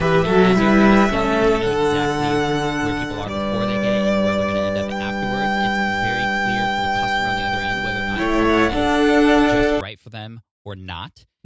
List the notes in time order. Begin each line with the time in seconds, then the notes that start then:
0.00 E3 G4 B4 E5
0.25 F#3 F#4 A4
0.55 G3 E4 B4
1.09 A3 C#4 A4
1.61 D3 D4 F#5
3.25 G3 B4 D5
4.89 G5
8.16 A3 E4 C#5
8.48 F#5
8.71 D4 A4